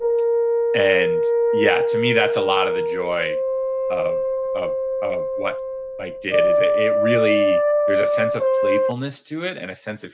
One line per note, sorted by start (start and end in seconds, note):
0.00 3.16 A#4
3.16 6.30 C5
6.30 8.39 D5
8.39 8.91 C5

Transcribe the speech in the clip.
and yeah, to me, that's a lot of the joy of of of what Mike did. Is it, it really there's a sense of playfulness to it and a sense of